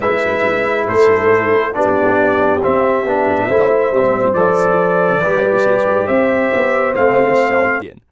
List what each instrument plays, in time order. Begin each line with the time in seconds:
0.00 tuba G#3, trombone E4, horn B4, trumpet E5
0.86 tuba A3, horn A4, trumpet C5
1.73 tuba B3, trombone D4, horn G4, trumpet D5
2.62 trombone C4, tuba C4, trumpet E5
3.04 tuba B3, trombone D4
3.47 tuba A3, trombone E4, horn C5
3.91 tuba G3, trombone C4
4.33 tuba F3, trombone A4, trumpet D5
5.20 tuba G3, trombone G4, horn B4
6.07 tuba C4, horn C5, trumpet E5
6.53 tuba B3
6.95 tuba A3, trombone C4, trumpet F5